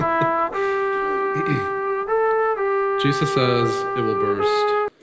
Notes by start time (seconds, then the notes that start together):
0.00 E4
0.53 G4
2.07 A4
2.56 G4
4.38 G#4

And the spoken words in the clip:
did. Jesus says it will burst.